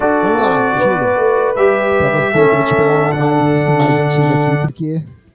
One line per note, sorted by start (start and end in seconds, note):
0.00 0.37 D4
0.00 1.56 F#4
0.00 0.76 A4
0.00 1.55 D5
0.37 0.76 C4
0.78 1.17 B3
0.78 2.33 B4
1.17 1.56 A3
1.55 2.33 G3
1.55 2.35 G4
1.55 3.11 E5
2.33 3.11 A3
2.33 3.12 C#4
2.33 4.67 A4
3.11 4.68 D3
3.11 4.69 D4
3.11 4.67 F#5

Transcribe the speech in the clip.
Vamos lá, Júlia. Pra você, então, deixa eu pegar uma mais, mais antiga aqui, porque.